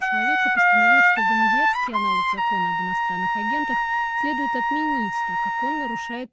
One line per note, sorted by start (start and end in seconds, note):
0.00 0.56 F#5
0.56 1.16 F5
1.16 1.74 A5
1.74 1.89 B5
1.93 2.36 C6
2.36 6.26 A#5